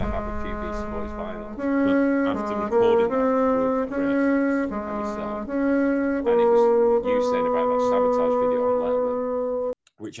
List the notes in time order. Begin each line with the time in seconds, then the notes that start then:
0.01 G#3
1.56 C#4
2.33 G#3
2.70 A#3
3.08 C4
3.90 C#4
4.70 G#3
5.45 C#4
6.23 A#3
7.01 B3